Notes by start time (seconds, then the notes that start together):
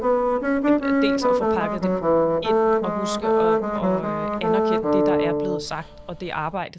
0.00 B3
0.41 C#4
0.63 D4
0.79 C#4
1.21 B3
1.39 A3
1.57 G#3
1.81 F#3
2.00 E3
2.43 A3
2.80 G#3
3.21 A3
3.60 G#3
3.81 F#3
4.01 G#3
4.40 A3
4.81 D3